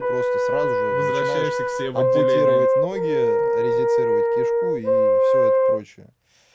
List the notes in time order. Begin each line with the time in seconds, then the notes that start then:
0.00 B4
1.94 C5
2.92 A#4
4.83 C5